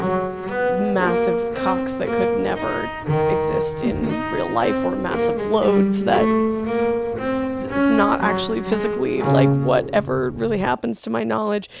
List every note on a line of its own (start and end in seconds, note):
0.00 0.49 F#3
0.49 1.00 B3
1.04 1.54 A#3
1.54 2.05 C4
2.07 2.55 A#3
2.55 3.06 D#4
3.07 4.09 D#3
4.09 4.59 D#4
4.59 5.11 C4
5.14 5.37 A#3
5.37 5.62 G#3
5.62 6.13 G3
6.17 6.66 A3
6.66 7.17 A#3
7.18 7.69 C4
7.70 8.19 C#4
8.19 8.70 F#3
8.70 9.21 G#3
9.23 9.75 C#3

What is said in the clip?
massive cocks that could never exist in mm-hmm. real life or massive loads that is not actually physically like whatever really happens to my knowledge.